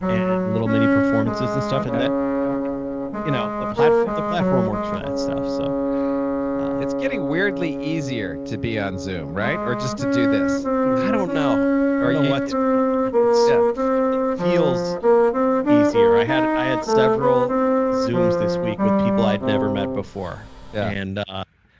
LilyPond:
\new Staff \with { instrumentName = "bassoon" } { \time 4/4 \tempo 4 = 96 fis4 cis'4 gis4 cis4~ | cis4 gis4 ais8 gis8 fis8 gis8 | cis1~ | cis2. gis4 |
cis'4 c'4 cis'2 | c'4 ais4 c'4 f4 | ais8 c'8 d'8 ais8 dis'4 a8 b8 | c'4 f4 g4 c4 | }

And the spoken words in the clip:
and little mini performances and stuff. And that, okay. you know, the works, platform yeah. the platform works for that stuff. So, uh, It's getting weirdly easier to be on Zoom, right? Or just to do this. Mhm. I don't know. I Or don't know you- what's going on. It's Yeah. It feels easier. I had I had several Zooms this week with people I'd never met before, Yeah. and uh,